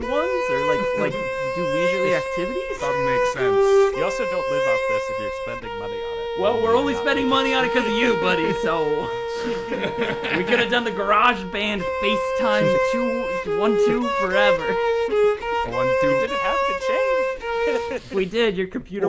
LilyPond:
\new Staff \with { instrumentName = "violin" } { \time 4/4 \tempo 4 = 107 b'2 c''2~ | c''4 b'4 g'4 c''4~ | c''2 ais'2~ | ais'1~ |
ais'1~ | ais'4 c''2. | gis'4 cis''8 c''8 ais'4 gis'8 ais'8 | c''4 cis''4 c''4 ais'4 | }